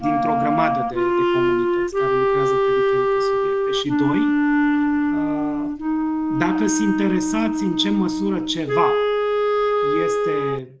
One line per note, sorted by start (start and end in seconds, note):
0.00 0.92 A#3
0.92 1.89 F4
1.91 3.85 G4
3.86 5.77 D4
5.77 8.66 D#4
8.66 10.59 G#4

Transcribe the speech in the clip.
dintr-o grămadă de, de comunități care lucrează pe diferite subiecte. Și doi, uh, dacă sunt interesați în ce măsură ceva este